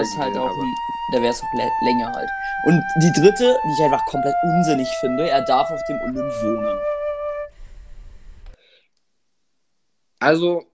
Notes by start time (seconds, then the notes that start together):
0.00 A#5
1.40 A5
2.05 G5
3.42 A5
4.12 F5
4.76 E5
6.14 D5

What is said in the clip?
es halt auch, ein, da wäre es auch lä- länger halt. Und die dritte, die ich einfach komplett unsinnig finde, er darf auf dem Olymp wohnen. Also,